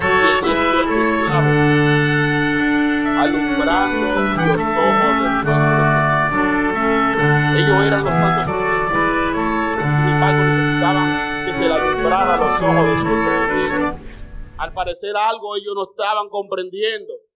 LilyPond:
<<
  \new Staff \with { instrumentName = "oboe" } { \time 4/4 \tempo 4 = 138 cis''4 e''4 cis''4 fis''4~ | fis''2. e''8 fis''8~ | fis''4. e''8 fis''16 g''16 e''4.~ | e''8 d''2. e''8~ |
e''8 fis''2 e''4 d''8~ | d''4. cis''4 fis''4.~ | fis''1 | e''8 d''8 cis''8 d''8 cis''4 b'8 cis''16 d''16 | }
  \new Staff \with { instrumentName = "oboe" } { \time 4/4 a'4 b'4 a'2~ | a'1~ | a'8 b'4. g'8 a'4. | g'8 fis'2 a'4.~ |
a'2~ a'8 gis'4 a'8~ | a'8 b'4 a'2~ a'8~ | a'2. d''8 cis''8 | b'8 a'8 gis'4 a'2 | }
  \new Staff \with { instrumentName = "clarinet" } { \time 4/4 fis'4 e'2 d'4~ | d'1~ | d'2.~ d'8 cis'8~ | cis'8 a2 d'4 cis'8~ |
cis'8 d'4 cis'4 b4 fis'8~ | fis'8 e'2 d'4.~ | d'2~ d'8 e'8 fis'4 | b4 e'2 fis'8 d'8 | }
  \new Staff \with { instrumentName = "double bass" } { \time 4/4 fis4 gis4 a4 d4~ | d2 d'2 | cis'8 b8 a8 g8 e8 a8 g8 a8~ | a8 d2 fis4 a8~ |
a8 d2 e4 fis8~ | fis8 gis4 a4 d4.~ | d4. d'4 cis'8 b8 a8 | gis8 fis8 e4 a8 b8 d'8 b8 | }
>>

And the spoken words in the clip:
Y el 18 es clave, mi hermano. Alumbrando los ojos de vuestro entendimiento. Ellos eran los santos y fieles. Sin embargo, necesitaban que se le alumbrara los ojos de su entendimiento. Al parecer algo ellos no estaban comprendiendo.